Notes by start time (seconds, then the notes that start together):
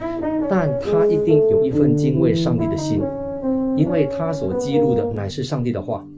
0.00 E4
0.22 D#4
0.41 C#4
0.85 G#3
1.28 A3
1.72 D3
2.14 E3
2.58 E4
2.77 D#4
2.99 C#4
3.42 C4
3.85 C#4
4.50 B3
4.71 A#3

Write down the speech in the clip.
但他一定有一份敬畏上帝的心，因为他所记录的乃是上帝的话。